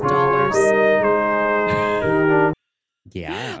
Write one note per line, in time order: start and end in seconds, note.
0.00 0.52 C#3
0.00 0.49 F4
0.00 0.51 G#4
0.00 0.54 C#5
0.49 0.99 G3
0.49 2.27 D#4
0.49 1.01 A#4
0.49 1.03 D#5
0.99 2.00 G#3
0.99 2.02 G#4
0.99 2.01 C5
2.01 2.53 D#3
2.01 2.52 G4
2.01 2.52 A#4
2.27 2.53 D4